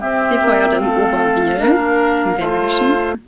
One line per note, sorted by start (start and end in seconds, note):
0.00 1.56 C4
0.00 0.41 C4
0.00 0.79 G4
0.00 0.78 E5
0.41 0.81 A#3
0.78 1.60 A3
0.78 1.59 A4
0.78 3.15 F5
1.56 2.39 A#3
1.56 2.35 D4
1.56 2.39 A#4
2.39 3.15 A3
2.39 3.15 F4
2.39 3.15 C5